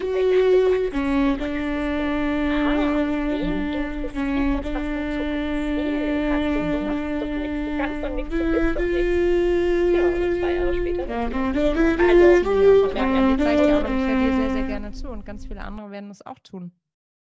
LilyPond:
\new Staff \with { instrumentName = "viola" } { \time 4/4 \tempo 4 = 130 fis'2 cis'4 d'4~ | d'1~ | d'4 cis'4 d'2~ | d'1~ |
d'2 e'4 f'4~ | f'1 | ais8 c'8 d'8 e'8 f'4 g'4 | c'4 d'4 c'2 | }